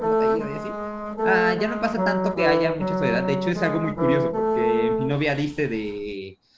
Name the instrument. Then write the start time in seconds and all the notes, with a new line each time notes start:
bassoon
0.00 A3
0.38 G#3
1.16 A3
1.56 G#3
1.96 F#3
2.35 E3
2.79 F#3
3.54 G#3
3.96 E3
4.32 A3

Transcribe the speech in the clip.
¿Cómo te ha ido? Y así. Ah, ya no pasa tanto que haya mucha soledad. De hecho, es algo muy curioso porque mi novia dice de,